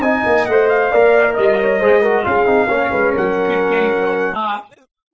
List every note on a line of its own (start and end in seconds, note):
0.00 0.22 C4
0.00 0.48 D#4
0.00 0.90 D#5
0.00 0.45 G#5
0.26 0.48 A#3
0.45 0.92 A3
0.45 0.93 C5
0.45 0.68 F#5
0.69 1.35 F5
0.91 1.37 A#3
0.91 1.81 A#4
0.91 1.34 D5
1.34 1.81 G3
1.34 1.56 D#5
1.34 2.25 D#5
1.60 1.80 C#5
1.80 2.25 G#3
1.80 2.03 G#4
1.80 2.01 C5
2.01 2.24 F#4
2.01 2.23 A#4
2.24 2.45 C#4
2.24 2.45 F4
2.24 2.67 G#4
2.24 3.14 F5
2.45 2.66 C4
2.45 2.67 D#4
2.66 2.88 A#3
2.66 4.36 C#4
2.66 2.90 C#5
2.90 3.15 G#3
2.90 3.13 B4
3.13 4.36 F#3
3.13 4.35 A#4
3.13 4.36 F#5